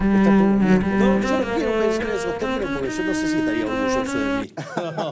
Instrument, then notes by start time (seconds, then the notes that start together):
cello
0.00 G3
0.60 F#3
0.82 G3
1.22 C4
1.42 A#3
1.59 A3
2.03 A#3
2.41 C4
2.62 C#4
2.86 D#4
3.67 C4
4.06 C#4